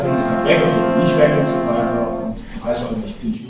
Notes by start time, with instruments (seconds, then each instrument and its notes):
0.00 bassoon F3, clarinet A3, oboe C4, flute F4